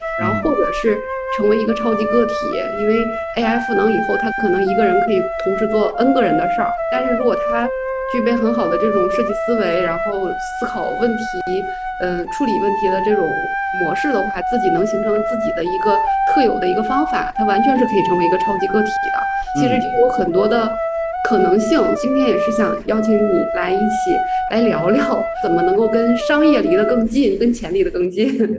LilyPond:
\new Staff \with { instrumentName = "flute" } { \time 4/4 \tempo 4 = 71 e''8 d''8 c''4 d''4 e''4 | g''4. f''8 e''4 f''4 | e''8 d''8 c''4 d''4 e''4 | fis''2~ fis''8 a''4 g''8~ |
g''4 fis''8 e''4 a''8 g''8 fis''8~ | fis''8 g''8 a''4 g''4 fis''4 | e''4 fis''8 e''8 d''4 e''4 | fis''4 e''4 fis''8 e''8 d''8 e''8 | }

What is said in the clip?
然后或者是。成为一个超级个体，因为 AI 赋能以后，他可能一个人可以同时做 N 个人的事儿。但是如果他具备很好的这种设计思维，然后思考问题，嗯，处理问题的这种模式的话，自己能形成自己的一个特有的一个方法，他完全是可以成为一个超级个体的。其实就有很多的。可能性，今天也是想邀请你来一起来聊聊，怎么能够跟商业离得更近，跟钱离得更近。